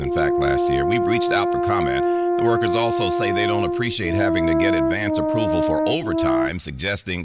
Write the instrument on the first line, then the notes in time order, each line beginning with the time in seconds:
horn
0.00 F4
4.00 E4
4.97 D#4
6.00 E4